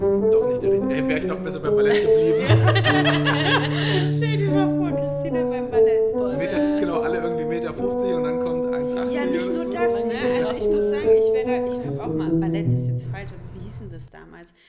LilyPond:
\new Staff \with { instrumentName = "tuba" } { \time 4/4 \tempo 4 = 147 g8 a8 b8 g8 c'4 fis4 | gis4 a4 a,4 d4~ | d2. d'4 | cis'4 b4 a4 b8 cis'8 |
d'4 ais2 b4~ | b1 | ais4 b4 gis4 a4 | b4 cis8 dis8 e4 b,4 | }